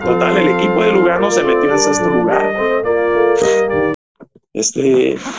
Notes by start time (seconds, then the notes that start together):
0.00 F3 C4 A4 F5
1.13 A#3 F4 D5
1.43 A3 C4
1.69 G3 D4 A#4
1.97 F3 A4
2.27 G3 A#4 D#5
2.55 A3 C4 C5
2.83 A#3 F4 D5
3.13 A3
3.40 G3 A#4 D#5
3.67 D#3 G4 D5